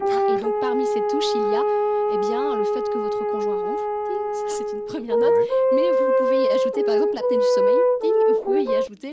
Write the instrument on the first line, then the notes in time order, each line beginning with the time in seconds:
horn
0.00 G4
0.42 G#4
5.08 A#4
5.48 C5
6.74 G#4
7.19 B4
8.01 A4
8.45 G4
8.66 C5